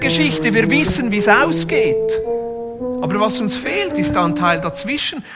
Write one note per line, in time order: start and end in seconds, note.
0.01 0.29 E3
0.29 0.56 D#3
0.57 0.83 E3
0.83 1.10 F#3
1.10 1.38 G#3
1.38 1.66 E3
1.69 2.24 A3
2.24 2.79 A#3
2.79 3.62 B3
3.63 3.89 C#4
3.89 4.42 D4
4.42 4.97 C#4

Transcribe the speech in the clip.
Geschichte. Wir wissen, wie es ausgeht. Aber was uns fehlt, ist da ein Teil dazwischen,